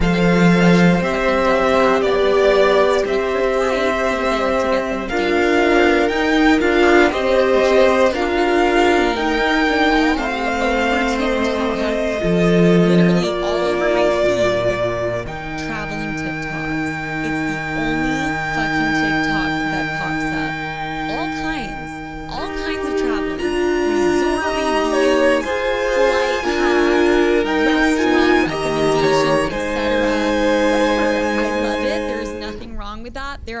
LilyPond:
<<
  \new Staff \with { instrumentName = "violin" } { \time 4/4 \tempo 4 = 59 f''4 e''4 d''4 e''4~ | e''4 f''4 g''8 f''8 dis''4 | f''4 g''4 f''4 dis''4~ | dis''4 d''2 g''4~ |
g''1~ | g''2. ais''4~ | ais''4 gis''2 g''8 gis''8 | ais''4 gis''2. | }
  \new Staff \with { instrumentName = "violin" } { \time 4/4 c''2 d''4 c''4~ | c''4 ais'2 c''4 | ais'2 c''2 | a'4 ais'2.~ |
ais'1~ | ais'1 | dis''8 cis''8 c''4 ais'2 | dis''8 cis''8 c''2. | }
  \new Staff \with { instrumentName = "viola" } { \time 4/4 a'4 g'2.~ | g'4 f'4 dis'8 f'8 g'4 | f'4 dis'8 d'16 dis'16 c'2 | f'2. dis'4~ |
dis'1~ | dis'2 g'4 f'4 | g'4 gis'4 f'4 dis'8 f'8 | g'4 dis'2. | }
  \new Staff \with { instrumentName = "cello" } { \time 4/4 f4 c'4 b4 c'4~ | c'4 d'4 dis'8 d'8 c'4 | d'4 dis'4 a2 | f4 ais4 ais,4 dis4~ |
dis1~ | dis2 dis'4 d'4 | dis'4 f'4 d'4 dis'4 | dis4 gis2. | }
>>